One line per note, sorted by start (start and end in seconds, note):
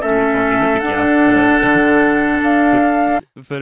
0.00 0.81 A3
0.00 0.81 C#4
0.00 3.20 A4
0.00 0.79 E5
0.79 3.20 D4
0.79 1.61 D4
0.79 2.39 F#5
1.61 2.41 D3
2.42 3.20 D4
2.42 3.20 F5